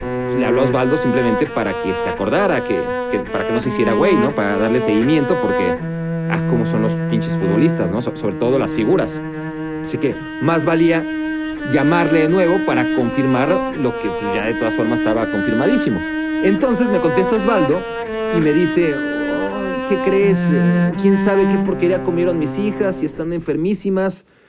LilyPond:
\new Staff \with { instrumentName = "cello" } { \time 4/4 \tempo 4 = 83 b,4 b4 ais4 b4~ | b8 a8 gis4 a4 b4 | e2. dis4~ | dis2 dis'2 |
d'4 dis'4 c'4 ais4 | dis'4 d'4 dis'4 b4 | c'8 ais8 a8 dis'8 d'4 c'4 | f4 g4 c2 | }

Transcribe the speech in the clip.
pues, le habló a Osvaldo simplemente para que se acordara, que, para que no se hiciera güey, ¿no? Para darle seguimiento, porque, ah, cómo son los pinches futbolistas, ¿no? So, sobre todo las figuras. Así que más valía llamarle de nuevo para confirmar lo que pues, ya de todas formas estaba confirmadísimo. Entonces me contesta Osvaldo y me dice, oh, ¿qué crees? ¿Quién sabe qué porquería comieron mis hijas? Si están enfermísimas,